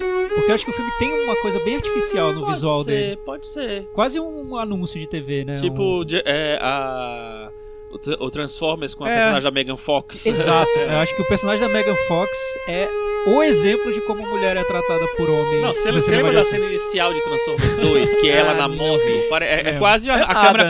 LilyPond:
\new Staff \with { instrumentName = "violin" } { \time 4/4 \tempo 4 = 99 fis'8 gis'8 ais'2 gis'8 g'8 | gis'1~ | gis'1~ | gis'1~ |
gis'4 ais'4 c''2~ | c''4 gis'2~ gis'8 ais'8 | b'4 ais'4 gis'2 | ais'4 gis'2 ais'4 | }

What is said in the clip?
Porque eu acho que o filme tem uma coisa bem artificial no pode visual ser, dele. Pode ser. Quase um anúncio de TV, né? Tipo, Um- de- é, a. O, o Transformers com a É. personagem da Megan Fox. Exato. É. Eu acho que o personagem da Megan Fox é o exemplo de como mulher é tratada por homens. Não, você, no você lembra da cena inicial de Transformers 2, que é ela Ah, na moto? É, é É. quase a, É a câmera nada, né?